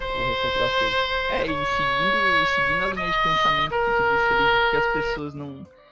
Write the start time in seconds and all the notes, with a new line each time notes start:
0.00 C5
1.46 C#5
2.96 D#5
3.70 A#4